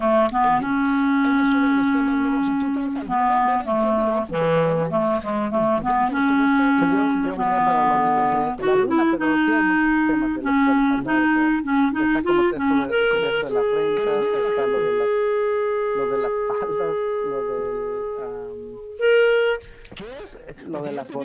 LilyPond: \new Staff \with { instrumentName = "clarinet" } { \time 4/4 \tempo 4 = 98 a8 b8 cis'2.~ | cis'4 b4 a4 e4 | a8 gis8 a8 b8 cis'2 | b2 fis'8 e'8 dis'4~ |
dis'4 cis'4 dis'4 cis'8 dis'8 | f'8 cis'8 ais'4 gis'2~ | gis'1~ | gis'2. ais'4 | }